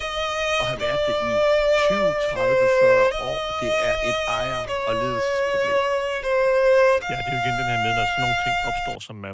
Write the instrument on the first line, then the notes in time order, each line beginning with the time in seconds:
violin
0.00 D#5
0.79 D5
2.35 C5
3.11 D#5
4.67 C#5
6.22 C5
7.01 F5